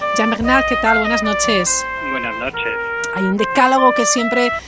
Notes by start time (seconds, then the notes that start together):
0.00 D5
0.43 D#5
0.85 F5
1.04 D#5
1.23 D5
1.66 C5
2.53 A#4
3.37 C5
3.76 D5
4.17 E5